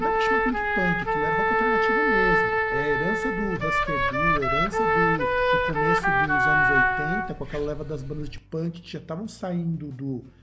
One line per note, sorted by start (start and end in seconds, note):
0.00 0.52 A4
0.52 1.05 G#4
1.05 3.60 A4
3.60 3.86 D5
3.86 4.12 C#5
4.12 4.38 D5
4.41 4.68 E5
4.72 5.18 A4
5.18 5.72 B4
5.74 6.00 A4
6.02 6.28 G4
6.28 7.35 F#4